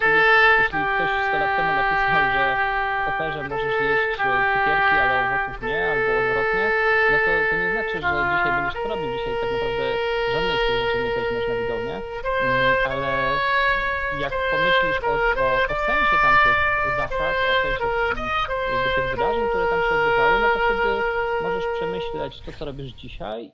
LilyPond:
\new Staff \with { instrumentName = "oboe" } { \time 4/4 \tempo 4 = 86 a'4 g'2.~ | g'4 a'4 g'2 | a'2.~ a'8 f'8~ | f'8 ais'2.~ ais'8~ |
ais'4. c''4 cis''4.~ | cis''8 c''4 ais'8 c''8 d''4.~ | d''8 c''4 ais'8 dis''8 c''4 ais'8~ | ais'1 | }